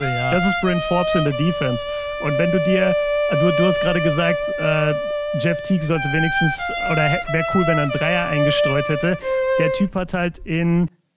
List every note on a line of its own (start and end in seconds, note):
0.00 0.64 F5
0.64 1.29 D#5
1.30 5.92 D5
5.92 6.58 G5
6.58 7.24 F5
7.26 7.88 E5
7.88 9.20 D5
9.22 9.88 C5